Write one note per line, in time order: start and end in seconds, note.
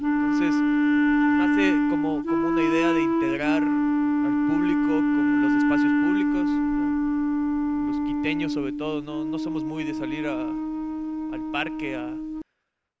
0.00 2.23 D4
2.23 3.37 E4
3.40 9.04 D4
9.04 12.42 D#4